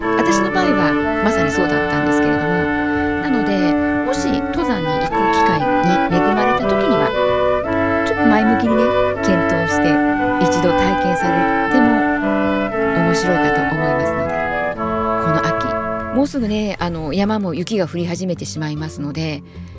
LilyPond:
<<
  \new Staff \with { instrumentName = "flute" } { \time 4/4 \tempo 4 = 118 cis''4 d''4 e''4 fis''4~ | fis''1~ | fis''4. g''8 a''4 g''4 | fis''4 e''4 d''4 e''4 |
fis''4 d''4 e''4 fis''4~ | fis''4 g''2 fis''4 | e''2 fis''4 e''4~ | e''8 d''8 cis''2. | }
  \new Staff \with { instrumentName = "oboe" } { \time 4/4 a'1~ | a'1~ | a'4 b'4 cis''4 b'4 | a'8 d''8 b'2 a'4~ |
a'4 b'4 a'2 | b'2 a'2 | b'4 a'2. | gis'4 e'2. | }
  \new Staff \with { instrumentName = "clarinet" } { \time 4/4 e'4 d'4. cis'8 d'4~ | d'1~ | d'2 e'4 d'8 e'8 | fis'4 g'4 fis'4 e'4 |
d'8 e'8 fis'4 e'4 d'4~ | d'2 e'4 d'4~ | d'4 cis'4 d'8 cis'8 b8 a8 | b4 a2. | }
  \new Staff \with { instrumentName = "bassoon" } { \time 4/4 a8 g8 fis8 d8 a4 d4~ | d2. d'4 | cis'4 b4 a4 b8 cis'8 | d'8 b8 g8 a8 b4 cis'4 |
d'8 cis'8 b4 cis'4 d'4 | b2 cis'4 d'4 | g4 a4 d4 e4~ | e4 a,2. | }
>>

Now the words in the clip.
私の場合はまさにそうだったんですけれどもなのでもし登山に行く機会に恵まれた時にはちょっと前向きにね検討して一度体験されても面白いかと思いますのでこの秋もうすぐねあの山も雪が降り始めてしまいますので